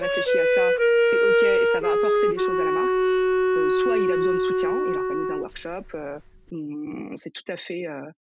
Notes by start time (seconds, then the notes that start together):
0.00 C#5
0.26 B4
0.78 A#4
1.81 G#4
2.34 F#4